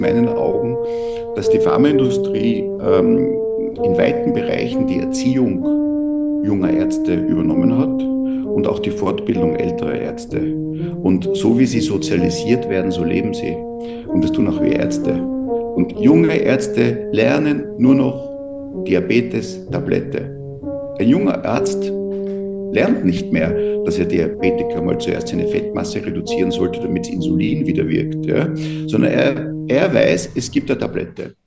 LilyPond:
\new Staff \with { instrumentName = "tuba" } { \time 4/4 \tempo 4 = 64 ais4. a8 g4 a4 | ais4 c'4 d'4 dis'4 | c'4 gis4 ais4 dis8 f8 | g8 dis8 ais2 dis'8 d'8 |
c'8 ais8 gis2 cis'4 | fis4 cis4 cis'4 g4~ | g4 gis4 ais4 gis4 | ais4 dis2. | }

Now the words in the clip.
meinen Augen, dass die Pharmaindustrie ähm, in weiten Bereichen die Erziehung junger Ärzte übernommen hat und auch die Fortbildung älterer Ärzte. Und so wie sie sozialisiert werden, so leben sie. Und das tun auch wir Ärzte. Mhm. Und junge Ärzte lernen nur noch Diabetes, Tablette. Ein junger Arzt lernt nicht mehr, dass er Diabetiker mal zuerst seine Fettmasse reduzieren sollte, damit Insulin wieder wirkt, ja? sondern er, er weiß, es gibt eine Tablette.